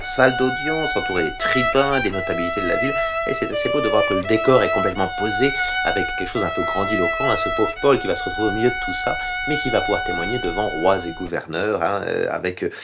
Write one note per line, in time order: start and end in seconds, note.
0.00 1.39 F#5
1.39 1.75 E5
1.76 1.91 F#5
1.91 2.09 G5
2.12 3.52 E5
3.52 4.22 D5
4.24 4.94 E5
4.94 6.34 F#5
6.34 7.75 E5
7.76 11.28 F#5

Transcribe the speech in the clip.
salle d'audience, entourés des tribuns, des notabilités de la ville. Et c'est assez beau de voir que le décor est complètement posé avec quelque chose un peu grandiloquent. Hein, ce pauvre Paul qui va se retrouver au milieu de tout ça, mais qui va pouvoir témoigner devant rois et gouverneurs, hein, euh, avec,